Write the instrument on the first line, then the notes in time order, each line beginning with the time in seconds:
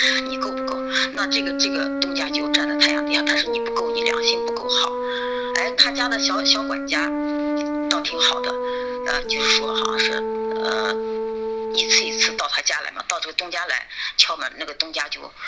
bassoon
0.00 C4
1.13 C#4
2.28 D4
3.44 A#3
4.60 B3
5.77 C#4
6.90 D4
8.09 B3
9.22 A3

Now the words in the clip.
你够不够。那这个这个东家就站在太阳底下，他说你不够，你良心不够好。哎，他家的小小管家倒挺好的，呃，就是说好像是呃。一次一次到他家来嘛，到这个东家来敲门，那个东家就